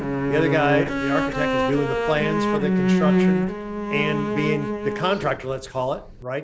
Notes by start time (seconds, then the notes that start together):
0.00 C#3
0.88 C#4
1.32 C4
1.73 A#3
2.18 G#3
2.60 F#3
3.47 G#3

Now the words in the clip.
The other guy, the architect, is doing the plans for the construction and being the contractor, let's call it, right?